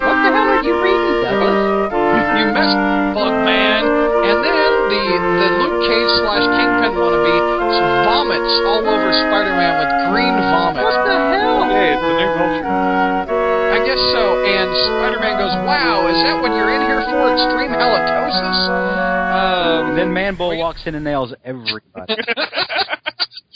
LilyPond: <<
  \new Staff \with { instrumentName = "flute" } { \time 4/4 \tempo 4 = 95 c''4 d''4 dis''4 f''4~ | f''4 dis''4 d''4 c''4~ | c''4 d''4 ais'4 d''4 | f''4 cis''4 dis''4 f''4 |
fis''4 dis''8 e''8 fis''4 gis''4 | fis''4 e''4 dis''2 | e''8 fis''8 gis''4 fis''2 | e''4 cis''8 b'8 cis''4 b'4 | }
  \new Staff \with { instrumentName = "oboe" } { \time 4/4 g'8 a'8 ais'2 a'4 | ais'4 c''4. ais'4. | a'4 ais'4 f'4 ais'4 | c''4 ais'4 gis'2 |
ais'4 fis'4 b'2 | ais'4 cis''4 b'2~ | b'4. gis'8 cis''4 b'8 fis'8 | gis'4 fis'2. | }
  \new Staff \with { instrumentName = "clarinet" } { \time 4/4 dis'4 f'4 g'4 f'8 dis'8 | d'4 c'4 d'8 f'8 g'4 | f'2 d'4 f'4~ | f'2 dis'4 cis'4~ |
cis'4 b8 cis'8 dis'4 e'8 dis'8 | cis'4 fis'2. | b4 e'2 dis'4 | b4. ais16 gis16 ais4 dis'4 | }
  \new Staff \with { instrumentName = "bassoon" } { \time 4/4 c'4 ais4 g4 d4 | g4 a4 ais4 dis4 | f4 ais4 ais,4 ais4 | a4 ais4 c'4 cis'4 |
fis4 b4 b,4 e4 | fis4 ais4 b4. a8 | gis8 fis8 e4 a4 b4 | e4 fis2 b,4 | }
>>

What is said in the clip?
What the hell are you reading, Douglas? you messed bug man and then the the luke cage slash kingpin wannabe vomits all over spider-man with green vomit What the hell? Oh yeah, it's the new Vulture. i guess so and spider-man goes wow is that what you're in here for extreme halitosis Um, And then Manbull we- walks in and nails everybody.